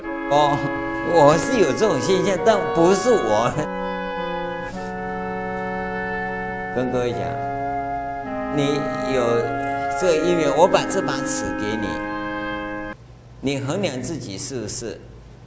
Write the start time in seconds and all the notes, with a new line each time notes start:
0.00 C#3 E4 G#4 C#5
1.20 C#4
1.78 B3 D#4
2.35 A#3 C#4 C#5 F#5
2.95 G#3
3.52 F#3 B4 G#5
4.15 F3
4.71 F#3 A4 F#5
7.06 C#3 G#4 F5
8.22 G#3 C4 D#5
9.42 C#4 F5
10.00 D#5
10.59 C4 D#4 G#5
11.77 G#3 C5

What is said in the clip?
我我是有这种现象，但不是我。跟各位讲，你有这个因缘，我把这把尺给你，你衡量自己是不是？